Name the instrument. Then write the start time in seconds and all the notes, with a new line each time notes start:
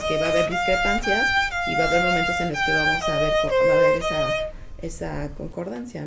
violin
0.00 D#5
0.51 F5
1.02 G5
1.50 F5
2.53 G5
3.01 D#5
3.49 C5
4.01 D#5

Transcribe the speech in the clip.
que va a haber discrepancias y va a haber momentos en los que vamos a ver, va a haber esa, esa concordancia,